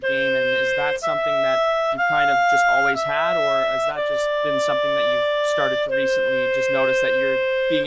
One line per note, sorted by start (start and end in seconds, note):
0.02 1.00 C5
1.01 1.96 E5
1.96 2.95 F5
2.95 3.93 E5
3.94 5.89 D5
5.89 7.86 C5